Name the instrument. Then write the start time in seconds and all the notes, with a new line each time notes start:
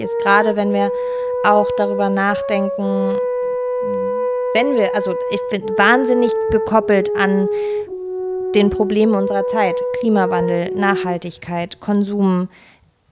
horn
0.00 A#4
0.58 B4
2.26 C#5
2.81 B4
5.60 A4
6.74 G#4
7.87 F#4
8.99 B4
10.10 A#4
10.62 F#4